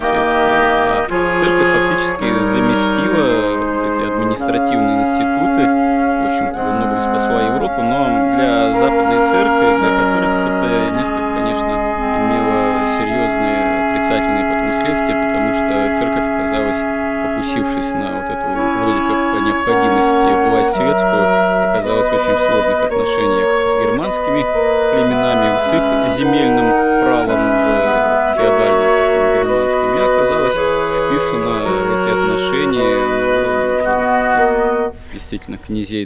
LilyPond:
<<
  \new Staff \with { instrumentName = "flute" } { \time 4/4 \tempo 4 = 55 dis''4 cis''2 c''4 | f''2 fis''4 f''4~ | f''4 dis''2. | e''1 |
gis''2 fis''4 e''4 | dis''4 cis''4 dis''4 e''4 | fis''4 e''2 dis''4 | cis''2 dis''2 | }
  \new Staff \with { instrumentName = "oboe" } { \time 4/4 g'4 gis'4 ais'4 gis'4~ | gis'1 | ais'2 gis'2~ | gis'1~ |
gis'4 cis''2 ais'4 | b'4 cis''4 b'2~ | b'8 ais'8 b'4 cis''4 b'4~ | b'4 ais'4 b'4 fis'4 | }
  \new Staff \with { instrumentName = "clarinet" } { \time 4/4 ais4 f'4 dis'2 | cis'2 gis4 cis'4~ | cis'2. c'4 | cis'1~ |
cis'4 e'4 cis'4 fis'4~ | fis'2. b8 cis'8 | dis'4 cis'8 b8 fis'2 | gis'4 fis'2 b4 | }
  \new Staff \with { instrumentName = "bassoon" } { \time 4/4 dis4 f4 g4 gis4 | cis4 cis'4 c'4 cis'4 | ais4 fis4 gis2 | cis1 |
cis'2 ais4 fis4 | b4 ais4 b8 ais8 gis4 | dis4 gis4 ais4 b4 | e4 fis4 b4. ais8 | }
>>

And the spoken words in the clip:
светские, а церковь фактически заместила вот эти административные институты, в общем-то, во многом спасла Европу, но для западной церкви, для католиков это несколько, конечно, имело серьезные отрицательные потом следствия, потому что церковь оказалась покусившись на вот эту вроде как по необходимости власть светскую, оказалась в очень сложных отношениях с германскими племенами, с их земельным правом уже феодальным таким германским, и оказалась вписана в эти отношения на уровне уже вот таких действительно князей